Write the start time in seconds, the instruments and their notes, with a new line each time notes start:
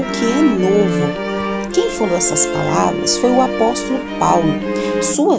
0.00 cello G3, violin A#4 E5
0.07 viola C#4
0.57 cello F3, viola D4, violin A4 D5
1.12 cello G3, viola G4, violin A#4
1.65 cello A3, viola F4, violin C5 F5
1.98 violin A#4
2.24 violin C5
2.80 cello A#3, violin A#4 D5
3.78 cello G#3
4.05 cello G3, viola D#4, violin D#5
4.60 cello G#3, violin G#4 C5